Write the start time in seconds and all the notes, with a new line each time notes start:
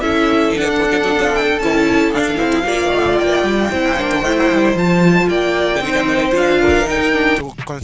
0.00 C#4 E4 A4 E5
0.56 D4 F#5
1.34 G5
1.59 C#4 E4 A5
2.11 D4 F5
2.38 C4 E4
2.63 A#3 F4 D5
2.94 A3
3.18 A#3 G5
3.43 G3
3.70 C4 E4 C5
3.96 A#3 D4
4.23 A3 E4
4.52 G3
4.74 F3 F4 A5
5.28 A#3 D5 G5
5.79 C4 D#4 C5
6.31 D4 F4 F5
6.61 A#4
6.85 D#4 G5
7.12 D4